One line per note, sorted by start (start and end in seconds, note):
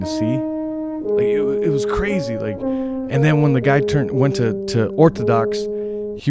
0.00 1.03 D#4
1.03 2.06 G#3
2.07 2.59 C#4
2.60 3.11 C4
3.12 3.61 A#3
3.61 4.11 G#3
4.11 5.14 G3
5.15 6.19 G#3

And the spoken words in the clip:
to see. Like it, it was crazy. Like, and then when the guy turned went to to orthodox he